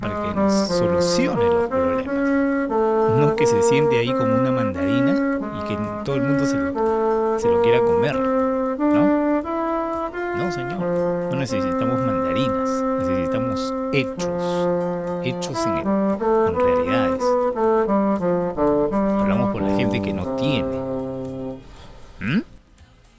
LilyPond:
\new Staff \with { instrumentName = "bassoon" } { \time 4/4 \tempo 4 = 89 gis8 g8 f4 ais8 c'8 cis'4 | a4 ais4 c'4 cis'4 | gis4 cis'4 a4 ais4 | c'4 d'4 e'4 f'4 |
f4 c'2.~ | c'4 f2 e'8 g8 | a8 b8 c'8 b8 a8 g8 f8 d8 | g4 g,4 c2 | }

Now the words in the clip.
para que nos solucione los problemas. No que se siente ahí como una mandarina y que todo el mundo se, se lo quiera comer. ¿No? No, señor. No necesitamos mandarinas. Necesitamos hechos. Hechos en el, con realidades. Hablamos por la gente que no tiene ¿Mm?